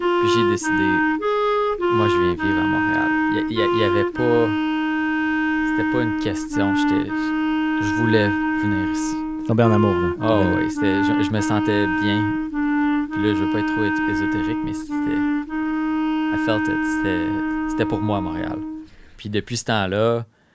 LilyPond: \new Staff \with { instrumentName = "clarinet" } { \time 4/4 \tempo 4 = 102 f'4 dis'4 gis'4 f'4 | dis'2 f'4 dis'4~ | dis'2. d'4 | dis'1~ |
dis'16 f'4 dis'4 d'4 dis'8.~ | dis'4~ dis'16 d'4 dis'4.~ dis'16~ | dis'4~ dis'16 d'4 dis'4.~ dis'16~ | dis'1 | }